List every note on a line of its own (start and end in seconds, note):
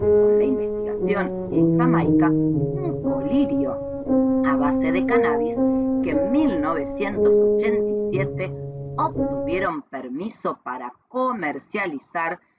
0.00 1.00 G#3
1.00 1.51 F#3
1.52 2.03 E3
2.03 2.53 D#3
2.53 3.03 C#3
3.03 4.05 C#4
4.07 5.08 C4
5.08 5.56 A#3
5.56 6.06 C4
6.11 7.13 C#4
7.14 8.13 G#3
8.13 9.15 C#3
9.17 9.67 C#4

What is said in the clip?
con la investigación en Jamaica, un colirio a base de cannabis que en 1987 obtuvieron permiso para comercializar